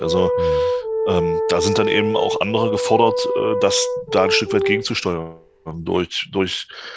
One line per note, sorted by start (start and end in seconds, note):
0.00 0.81 B4
0.81 2.43 A4
2.44 4.06 B4
4.07 4.44 A4
4.44 4.85 G4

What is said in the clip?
Also mhm. ähm, da sind dann eben auch andere gefordert, äh, das da ein Stück weit gegenzusteuern durch, durch